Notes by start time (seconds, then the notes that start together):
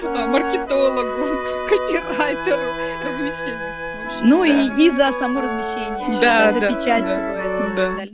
0.00 A#3 C#4 C#5 F#5
0.65 B3 F#4 B4 D#5
1.98 E3 E4 G#5
4.03 E4
4.31 D#4
4.66 C#4 C#5
5.03 B3
5.32 A3 F#5
5.98 B3 D4 B4
6.66 C#4 E4 E5
7.02 A4
7.35 F#3 F#4 D5
7.67 C#5